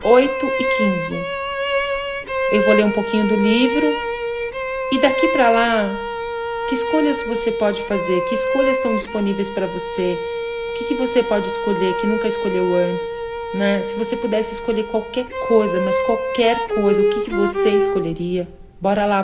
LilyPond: \new Staff \with { instrumentName = "violin" } { \time 4/4 \tempo 4 = 106 c''2 cis''2 | c''4 ais'2. | c''2 ais'2~ | ais'2 c''2 |
ais'1~ | ais'1~ | ais'2. c''4~ | c''4 ais'8 gis'4 f'8 g'4 | }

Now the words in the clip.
8 e 15 eu vou ler um pouquinho do livro e daqui para lá, que escolhas você pode fazer? Que escolhas estão disponíveis para você? O que, que você pode escolher que nunca escolheu antes? Né? Se você pudesse escolher qualquer coisa, mas qualquer coisa, o que, que você escolheria? Bora lá